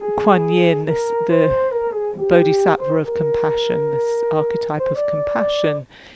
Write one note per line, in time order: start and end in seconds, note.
0.00 0.86 G#4
0.86 1.29 A#4
1.29 1.71 C5
1.71 1.92 A#4
1.92 2.13 G#4
2.17 2.78 G4
2.78 3.00 C5
3.04 4.76 A#4
4.76 4.94 C5
4.94 5.81 D5